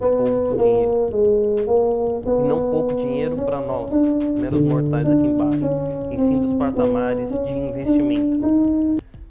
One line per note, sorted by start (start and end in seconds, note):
0.01 0.57 B3
0.57 1.11 A#3
1.11 1.66 G#3
1.66 2.23 A#3
2.25 3.36 B3
3.36 3.90 C#4
3.90 4.47 D4
4.50 5.04 D3
5.04 5.60 D4
5.61 6.17 C#4
6.17 6.73 C4
6.75 7.30 B3
7.30 7.85 C#4
7.85 8.41 D4
8.42 8.98 D#4